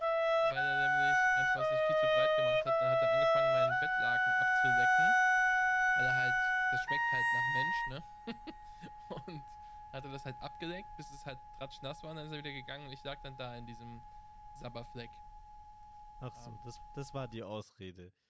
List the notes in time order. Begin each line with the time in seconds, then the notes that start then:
0.00 E5
0.54 F#5
1.57 D#5
2.65 E5
3.69 F#5
6.87 A#5
7.90 G#5